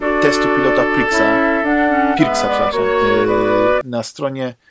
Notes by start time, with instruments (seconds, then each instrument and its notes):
0.00 bassoon D4, clarinet F#4, oboe A4, flute D5
1.10 bassoon C#4, clarinet E4, flute E5
1.62 bassoon D4, clarinet D4, flute F#5
1.89 clarinet C#4
2.17 bassoon G#3, clarinet B3, oboe B4, flute E5
2.47 flute D5
2.71 bassoon A#3, clarinet F#4, flute C#5, oboe C#5
3.25 bassoon B3, oboe B4, flute D5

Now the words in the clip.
testu pilota Prixa, Pirksa, przepraszam, yy, na stronie